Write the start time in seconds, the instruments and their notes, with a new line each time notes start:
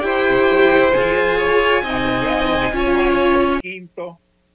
0.00 cello E4, viola G4, violin C5 G5
0.92 cello F4, viola G#4, violin G#5
1.37 violin C#5
1.82 cello C4, viola D#4, violin D#5
2.72 cello C#4, viola F4, violin C#5